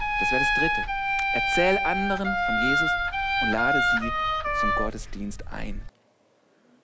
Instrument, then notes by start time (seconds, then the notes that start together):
oboe
0.00 G#5
0.87 G5
2.24 F5
3.11 G5
3.56 F5
4.00 D#5
4.44 D5